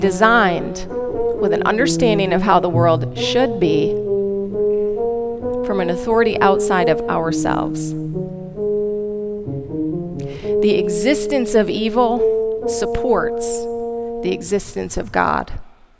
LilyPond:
\new Staff \with { instrumentName = "tuba" } { \time 4/4 \tempo 4 = 133 fis2 b8 ais8 gis8 fis8 | e4 fis4 b,4 b8 ais8 | gis4 g4 gis4 ais4 | b4. ais8 gis4 ais4 |
dis2 fis4 gis4~ | gis4 cis8 dis8 f8 cis8 gis4~ | gis2. a4 | ais1 | }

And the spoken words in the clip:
designed with an understanding of how the world should be from an authority outside of ourselves. The existence of evil supports the existence of God.